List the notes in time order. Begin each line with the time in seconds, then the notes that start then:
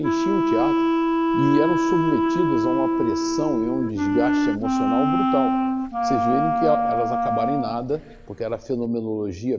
0.00 E4
3.93 D4
4.59 C4
5.90 A#3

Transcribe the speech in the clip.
enchiam o teatro e eram submetidas a uma pressão e a um desgaste emocional brutal. Vocês verem que elas acabaram em nada, porque era fenomenologia